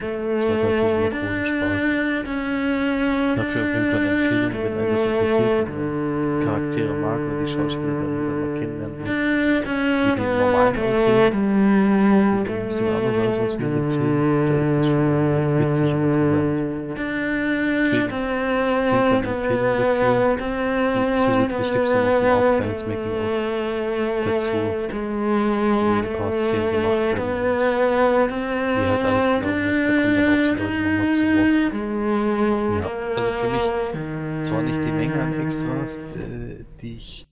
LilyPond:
\new Staff \with { instrumentName = "cello" } { \time 4/4 \tempo 4 = 53 a4 d'4 cis'4 d'4 | a4 d2. | d'8 cis'8 b8 a8 g4 a4 | d2. d'4 |
c'4 b4 c'4 b4 | a2 gis4 a4 | b4 c'4 d'4 dis'4 | gis4 ais4 dis2 | }